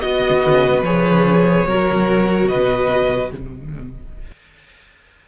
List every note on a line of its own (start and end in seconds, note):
0.00 0.82 B3
0.00 0.83 F#4
0.00 0.41 D#5
0.00 0.82 D#5
0.44 1.67 B4
0.82 1.64 F3
0.82 1.67 G#4
0.82 2.48 C#5
1.66 2.48 F#3
1.66 3.32 F#4
1.66 2.49 A#4
2.48 3.30 B2
2.48 3.31 B4
2.48 3.30 D#5